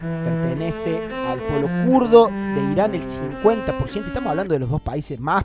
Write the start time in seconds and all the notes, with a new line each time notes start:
0.01 E3
0.57 A3
1.10 C4
1.38 A3
1.63 F3
1.96 D3
2.25 G3
2.79 C3
3.31 C4
3.90 C#4